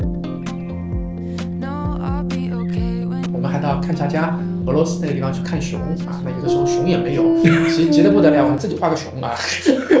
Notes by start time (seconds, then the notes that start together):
0.00 F3
6.45 F4
7.14 E4
7.86 D4